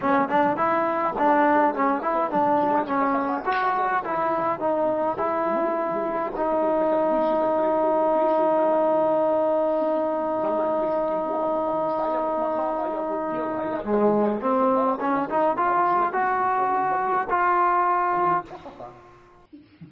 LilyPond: \new Staff \with { instrumentName = "trombone" } { \time 4/4 \tempo 4 = 104 cis'8 d'8 e'4 d'4 cis'8 e'8 | d'4 cis'4 fis'4 e'4 | dis'4 e'2 dis'4~ | dis'1~ |
dis'1~ | dis'1 | gis4 c'4 cis'8 dis'8 f'4 | fis'2 f'2 | }